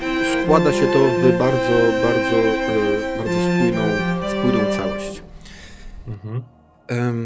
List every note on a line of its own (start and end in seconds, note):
0.00 0.24 C4
0.00 0.47 E4
0.00 5.12 C5
0.00 0.47 G5
0.24 0.43 A#3
0.43 0.66 F3
0.43 1.40 F4
0.50 1.40 A5
0.70 0.91 G3
0.91 1.14 A3
1.16 1.39 F3
1.40 3.25 C4
1.40 3.26 E4
1.40 3.25 G5
3.25 3.72 F3
3.25 3.72 F4
3.25 3.71 A5
3.72 3.97 E3
3.72 5.14 G4
3.72 4.18 G5
3.97 4.21 F3
4.21 5.14 G3
4.21 5.14 D5